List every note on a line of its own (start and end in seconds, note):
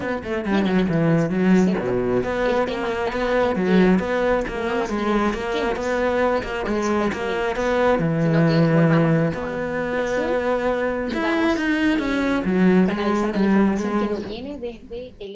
0.00 0.22 B3
0.23 0.45 A3
0.45 0.65 G3
0.65 0.87 F#3
0.89 1.29 E3
1.29 1.74 F#3
1.79 2.23 B2
2.23 2.68 B3
2.68 3.12 A#3
3.12 3.55 B3
3.55 3.99 F#3
3.99 4.43 B3
4.48 4.89 A#3
4.89 5.33 G#3
5.33 5.76 A#3
5.76 6.42 B3
6.43 6.65 A#3
6.67 7.11 G#3
7.12 7.56 A#3
7.56 7.99 B3
7.99 9.32 E3
9.34 11.11 B3
11.13 11.56 E4
11.56 11.98 D#4
11.98 12.43 C#4
12.44 12.89 F#3
12.89 13.34 G#3
13.35 13.77 G3
13.77 14.22 G#3